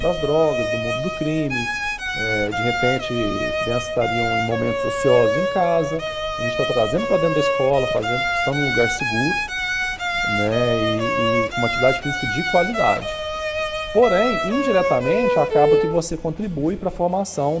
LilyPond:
\new Staff \with { instrumentName = "violin" } { \time 4/4 \tempo 4 = 120 dis''2. gis''4 | fis''4 f''4 dis''2 | f''4 cis''2. | dis''2 cis''4. dis''8 |
f''4 fis''4 gis''4 fis''4 | f''4 dis''4 cis''4 f''4 | fis''4. e''8 dis''2 | e''4 cis''4 b'4 a'4 | }